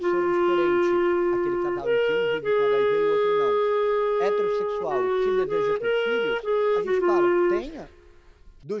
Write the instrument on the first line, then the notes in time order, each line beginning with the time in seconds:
clarinet
0.00 F4
1.82 A#4
2.42 G#4
4.87 F#4
5.47 G#4
5.80 A#4
6.43 G#4
6.84 F#4
7.00 F4